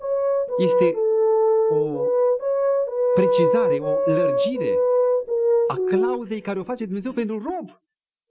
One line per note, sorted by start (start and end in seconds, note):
0.00 0.48 C#5
0.48 0.93 B4
0.93 1.89 A4
1.93 2.39 B4
2.39 2.87 C#5
2.87 3.81 B4
3.81 4.52 C#5
4.54 5.25 B4
5.27 5.74 A#4
5.74 6.21 F#4